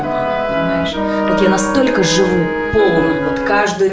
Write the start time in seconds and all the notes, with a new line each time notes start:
0.00 G#3 B3 B4 E5
0.48 C#4
0.89 G3 D#4 A#4 D#5
1.37 C#5
1.83 G#3 G#4 B4
2.27 A#4
2.73 C#3 E4 B4
3.17 C#4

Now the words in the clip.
мало, понимаешь? Вот я настолько живу полно, вот каждую